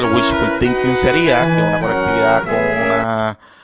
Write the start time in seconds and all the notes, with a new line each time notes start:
0.00 C#4 E4 A#4 C#5
0.31 B4
0.62 D#4 F#4 B4 F#5
1.23 E4 G#5
1.39 E3
1.52 D#4
1.82 F#3 C#4 A#4 F#5
2.44 G#3 B3 G#4 E5
2.74 A#3 C#4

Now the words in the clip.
el wishful thinking sería que una colectividad con una